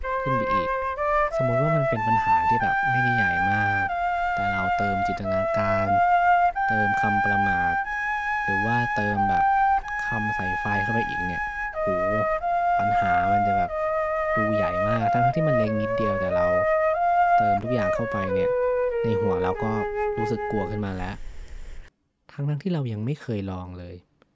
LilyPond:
\new Staff \with { instrumentName = "flute" } { \time 4/4 \tempo 4 = 92 c''4. d''8 e''4 a''4 | g''2 f''2 | e''4 f''4 g''2 | gis''2 g''4 gis''4~ |
gis''2 dis''4 f''4~ | f''4 dis''2 f''8 dis''8 | cis''4 dis''4 f''4 dis''8 cis''8 | b'4 ais'4 gis'2 | }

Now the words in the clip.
ขึ้นไปอีกสมมติว่ามันเป็นปัญหาที่แบบไม่ได้ใหญ่มากแต่เราเติมจินตนาการเติมคำประมาทหรือว่าเติมแบบคำใส่ไฟเข้าไปอีกเนี่ยโหปัญหามันจะแบบดูใหญ่มาก ทั้งที่มันเล็กนิดเดียวแต่เราเติมทุกอย่างเข้าไปเนี่ยในหัวเราก็รู้สึกกลัวขึ้นมาแล้วทั้งทั้งที่เรายังไม่เคยลองเลย